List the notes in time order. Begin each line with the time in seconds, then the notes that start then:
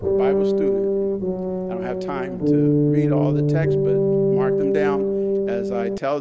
0.02 G3
1.19 F#3
2.40 D3
3.62 G3